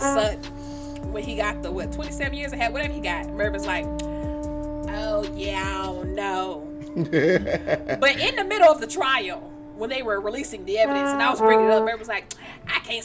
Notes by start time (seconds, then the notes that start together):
0.00 C#4
0.23 D4
10.83 C#4
11.37 A3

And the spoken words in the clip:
sudden, when he got the what 27 years ahead, whatever he got, Mervin's like, oh yeah, I don't know. But in the middle of the trial, when they were releasing the evidence, and I was bringing it up, Merv was like, I can't